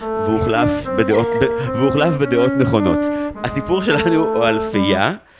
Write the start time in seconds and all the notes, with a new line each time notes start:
0.00 A3
0.54 D4
0.84 C4
1.11 A#3
1.64 C4
2.21 C#4
2.76 D4
3.34 G#3
3.88 A3
4.71 G3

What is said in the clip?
והוחלף בדעות, ב, והוחלף בדעות נכונות. הסיפור שלנו הוא על פייה,